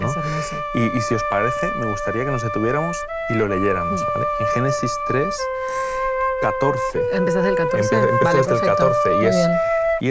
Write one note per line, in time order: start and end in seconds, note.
0.00 3.07 D5
3.07 3.45 E5
3.47 5.38 D5
5.38 6.92 C5
6.94 7.69 B4
7.69 8.46 C5
8.46 9.23 D5
9.23 10.00 E5